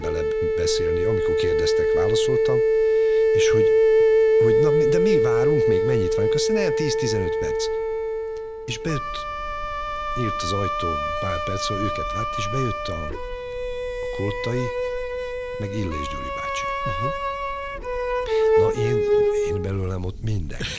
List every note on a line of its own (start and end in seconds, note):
0.00 8.88 A4
8.88 13.10 D5
13.12 15.91 B4
15.91 17.78 C#5
17.82 18.27 B4
18.27 18.73 A4
18.73 19.67 G#4